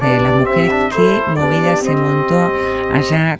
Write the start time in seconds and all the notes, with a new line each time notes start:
0.00 B3 D4 G4 D5
0.42 C4 E5
0.70 D4
0.91 A3 E4 A4 C5
1.35 B3 D4 G4 D5
1.80 C4 D#5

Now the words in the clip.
de las mujeres, qué movida se montó allá